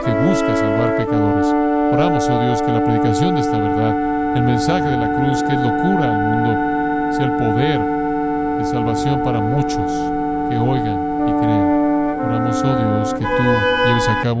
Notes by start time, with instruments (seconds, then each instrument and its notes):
0.00 bassoon C#4, clarinet E4, oboe A4, flute E5
1.05 bassoon D4, clarinet D4, flute F#5
3.11 bassoon D3
11.16 bassoon D4
12.16 bassoon C4
13.21 bassoon B3, oboe B4, flute G#5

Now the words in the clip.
que busca salvar pecadores. Oramos, oh Dios, que la predicación de esta verdad, el mensaje de la cruz, que es locura al mundo, sea el poder de salvación para muchos que oigan y crean. Oramos, oh Dios, que tú lleves a cabo